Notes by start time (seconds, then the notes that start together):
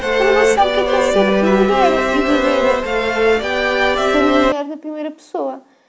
0.00 A3 A4 C5 F#5
0.56 B3 G4 D5
0.85 C5
1.14 G3 B4
1.43 E5
1.69 C4 C5
2.27 B3
2.82 A3 A4 F5
3.37 B3 G4 D5 G5
3.96 C4 E5
4.27 C5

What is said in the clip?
também não sabe o que é, que é ser mulher e viver sendo mulher da primeira pessoa.